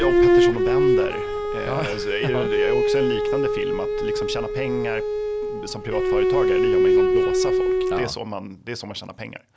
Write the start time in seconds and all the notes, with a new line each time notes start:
0.00 F4
0.55 F#4
1.09 G#4
5.90 F#4